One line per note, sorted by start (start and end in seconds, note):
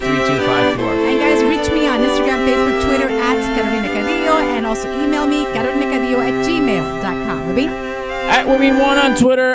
0.00 0.38 C4
0.00 0.36 C4
0.00 0.76 G4
0.00 0.39 E5
0.36 0.75 B3
0.36 0.77 D4
0.36 0.76 D5
0.75 1.52 A3
0.75 1.54 E4
0.75 1.93 A4
0.75 1.53 C5
1.54 2.31 B3
1.54 2.31 D4
1.54 2.30 D5
1.95 3.08 G4
2.30 2.69 C4
2.30 3.83 C4
2.30 3.07 E5
2.70 3.08 A#3
3.08 3.85 A3
3.08 3.84 A4
3.08 4.61 F5
3.83 4.61 B3
3.83 4.60 D4
3.83 9.23 G4
4.61 6.13 C4
4.61 8.46 C4
4.61 8.08 E5
6.13 7.67 C3
7.69 8.46 C4
8.08 8.46 F5
8.46 9.22 B3
8.46 9.22 D4
8.46 9.23 G5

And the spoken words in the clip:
three two five four. And guys, reach me on Instagram, Facebook, Twitter at Carolina Cadillo, and also email me, carolinacadillo at gmail.com. Webin? At Webin One on Twitter,